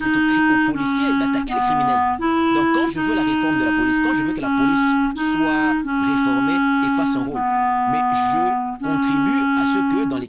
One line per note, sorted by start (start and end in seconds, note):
0.00 0.73 D#4
0.73 1.46 C#4
1.47 2.19 B3
2.19 2.92 E4
2.94 4.40 D#4
4.40 5.13 C#4
5.14 5.84 D#4
5.84 7.30 C#4
7.31 8.77 B3
8.80 10.24 C#4